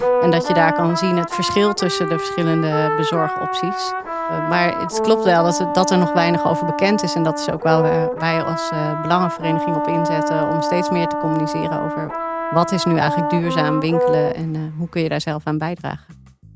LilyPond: \new Staff \with { instrumentName = "trombone" } { \time 4/4 \tempo 4 = 134 b4 d'4 e'4 f'4 | g'2 a'4 fis'4~ | fis'4 e'2 a4 | d'1~ |
d'4 b4~ b16 e'4.~ e'16~ | e'4 d'2.~ | d'2. e'4~ | e'4 d'4 c'4 b4 | }